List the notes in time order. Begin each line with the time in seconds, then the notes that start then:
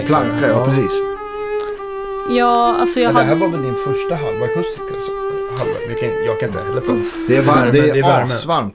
0.00 D4
0.57 G4
1.16 G#4
1.77 G4
2.64 F4
2.95 E4
3.53 G4
4.15 A4
4.77 G4
5.61 A4
5.77 A#4
5.89 A4
6.53 G4
6.81 F4
7.14 E4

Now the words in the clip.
En planka, ja, precis. Ja, alltså jag Men det här hade... var väl din första halvakustiska? så- Halva, jag, kan, jag kan inte heller prata. Det är, var, Värme, det är, värme. asvarmt.